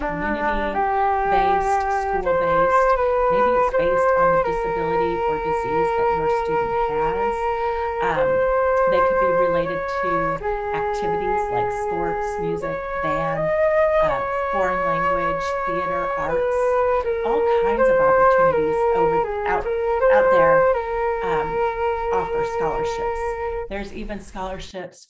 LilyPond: \new Staff \with { instrumentName = "flute" } { \time 4/4 \tempo 4 = 81 d'4 g'2 c''4 | b'4 c''4 ais'2~ | ais'2. c''4~ | c''4 cis''4 gis'2~ |
gis'4 cis''4 dis''4 cis''4~ | cis''2 b'4 ais'4 | c''4 ais'4 gis'8 ais'8 c''4 | ais'1 | }